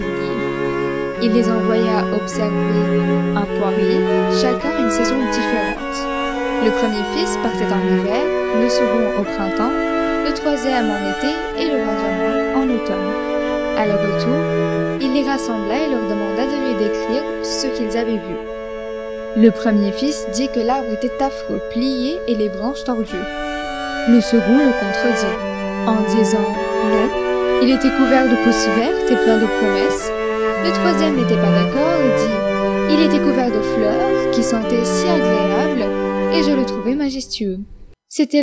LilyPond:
<<
  \new Staff \with { instrumentName = "violin" } { \time 4/4 \tempo 4 = 52 cis''2.~ cis''8 dis''8 | e''8 gis''8 fis''2 d''4 | e''4 fis''4 e''4 d''4~ | d''4 cis''2. |
e''1 | fis''4 g''4 a''2 | g''4 fis''4 e''4 d''4~ | d''4 c''4 d''4 b'4 | }
  \new Staff \with { instrumentName = "violin" } { \time 4/4 f'4 fis'4 gis'4 a'4 | b'4 cis''8 b'8 ais'4 b'4 | a'1 | gis'4 a'2. |
cis''1 | d''2. cis''8 d''8 | e''8 cis''8 a'8 b'8 cis''4 d''8 c''8 | b'4 g'4 a'4 g'4 | }
  \new Staff \with { instrumentName = "viola" } { \time 4/4 gis4 a4 cis'4 fis'4 | e'8 dis'8 cis'4 fis'2 | e'4 d'4 cis'4 d'4 | e'1 |
a'1~ | a'4 b'4. a'8 g'8 fis'8 | e'4 fis'8 g'8 a'2 | g'8 f'8 e'4 d'2 | }
  \new Staff \with { instrumentName = "cello" } { \time 4/4 cis4 fis4 f4 fis4 | gis4 ais4 gis8 fis8 b4 | cis'4 d'4 a4 b4 | e4 a2.~ |
a1 | d'8 cis'8 b8 a8 g4 a8 b8 | cis'8 a8 d'4 a8 g8 f8 d8 | g4 c4 fis4 g4 | }
>>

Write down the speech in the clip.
oublier. Il les envoya observer un poirier, chacun une saison différente. Le premier fils partait en hiver, le second au printemps, le troisième en été et le benjamin en automne. À leur retour, il les rassembla et leur demanda de lui décrire ce qu'ils avaient vu. Le premier fils dit que l'arbre était affreux, plié et les branches tordues. Le second le contredit, en disant non, il était couvert de pousses vertes et plein de promesses. Le troisième n'était pas d'accord et dit il était couvert de fleurs qui sentaient si agréables et je le trouvais majestueux. C'était